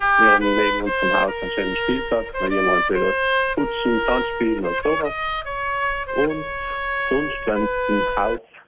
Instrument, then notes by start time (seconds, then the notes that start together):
oboe
0.00 G4
0.40 B4
0.86 C5
1.27 A#4
2.33 C5
2.49 D5
2.94 C5
3.56 A#4
4.63 C5
4.82 C#5
5.04 D#5
5.44 C#5
6.06 C5
6.28 C#5
7.54 B4